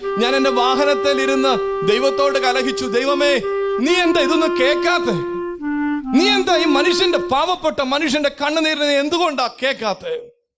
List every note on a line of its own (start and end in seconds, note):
0.00 3.05 G4
3.05 3.38 F4
3.39 3.83 G4
3.84 5.58 F4
5.58 6.01 D4
6.01 6.45 C4
6.45 7.32 F4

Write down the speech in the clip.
ഞാൻ എന്റെ വാഹനത്തിൽ ഇരുന്ന് ദൈവത്തോട് കലഹിച്ചു. ദൈവമേ നീ എന്താ ഇതൊന്നും കേൾക്കാത്ത? നീ എന്താ ഈ മനുഷ്യന്റെ പാവപ്പെട്ട മനുഷ്യന്റെ കണ്ണുനീരിനെ എന്തുകൊണ്ടാ കേൾക്കാത്ത?